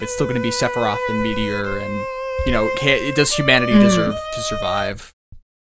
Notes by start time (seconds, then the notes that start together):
0.00 B4
1.64 C5
3.30 D5
4.09 D#5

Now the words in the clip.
It's still gonna be Sephiroth and Meteor, and you know, can, does humanity Mhm. deserve to survive?